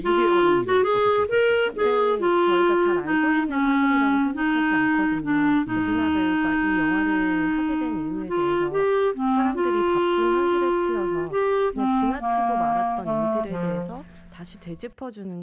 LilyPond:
\new Staff \with { instrumentName = "clarinet" } { \time 4/4 \tempo 4 = 138 f'4. fis'8 gis'4 ais'4 | gis'4 f'2 dis'4 | cis'2 dis'2 | d'4 dis'2.~ |
dis'2. f'4 | g'4 c'4 f'2~ | f'2 g'4 c'4 | ais2 a4 f4 | }